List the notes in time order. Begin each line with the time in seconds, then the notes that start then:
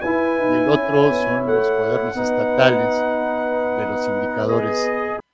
0.00 E4 B4 G#5
0.38 D#4
0.73 C#4 C#5
1.08 B3
1.45 A3 F#5
2.14 B3 D#4 B4
4.47 G#4 D#5